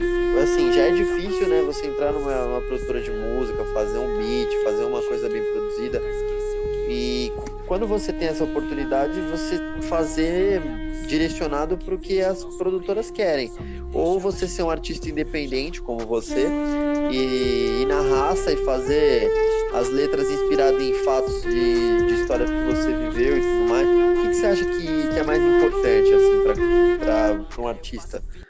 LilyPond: \new Staff \with { instrumentName = "viola" } { \time 4/4 \tempo 4 = 70 f'4. fis'8 gis'2~ | gis'1~ | gis'4 dis'2.~ | dis'2 f'2~ |
f'2. d'4 | g'2 a'4 g'4~ | g'4 f'4 dis'4 f'4~ | f'4 dis'8 f'8 g'4 f'8 dis'8 | }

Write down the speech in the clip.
assim, já é difícil, né? Você entrar numa, numa produtora de música, fazer um beat, fazer uma coisa bem produzida. E quando você tem essa oportunidade, você fazer direcionado para o que as produtoras querem. Ou você ser um artista independente, como você, e ir na raça e fazer as letras inspiradas em fatos de, de histórias que você viveu e tudo mais. O que, que você acha que, que é mais importante, assim, para um artista